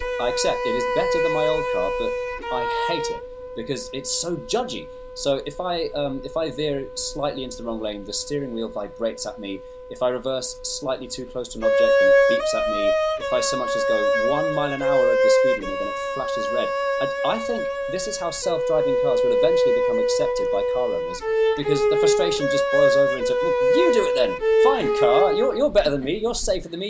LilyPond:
\new Staff \with { instrumentName = "violin" } { \time 4/4 \tempo 4 = 75 b'2. ais'4 | b'1~ | b'1~ | b'2~ b'8 cis''4 dis''8~ |
dis''8 cis''2 c''4 cis''8~ | cis''2. b'4~ | b'2~ b'8 a'8 gis'4 | cis''4 b'4. a'8 gis'4 | }